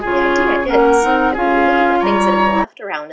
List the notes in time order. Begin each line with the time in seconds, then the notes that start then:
0.00 C#3 F4 G#4 C#5
0.65 A#3 C#4 A#4 F#5
1.01 C4 D#4
1.33 C#4 F4 G#4 F5
1.99 G3 C#5 A#5
2.50 E4